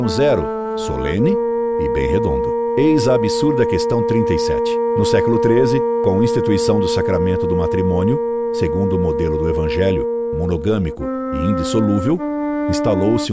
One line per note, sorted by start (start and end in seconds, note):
0.00 1.15 A3
1.15 10.96 A#3
10.98 12.13 C4
12.17 13.28 D4